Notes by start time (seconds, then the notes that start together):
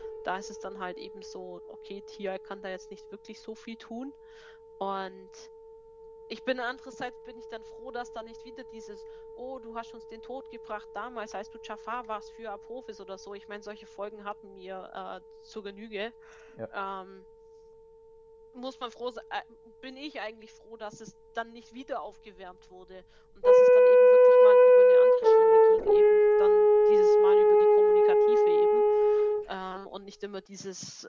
0.00 A4
23.43 B4
25.22 A4
25.85 G#4